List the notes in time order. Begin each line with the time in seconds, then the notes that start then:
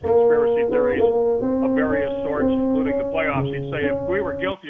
0.03 A#3
0.71 B3
0.98 A#3
1.41 C4
1.89 C#4
2.39 C4
2.86 C#4
3.33 C#3
3.81 C#4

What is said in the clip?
conspiracy theories of various sorts, including the playoffs, he'd say if we were guilty